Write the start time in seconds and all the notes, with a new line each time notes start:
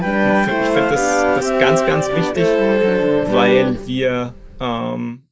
0.00 G3 D4 B4 G5
0.47 A3 E4 C5
0.73 F5
0.94 B3 D4 G4
1.40 C4 E5
1.91 D5
2.10 B3 D4
2.34 A3 E4 A4 C5
2.58 G3
2.82 F#3 D4
3.02 D3
3.27 G3 G4 B4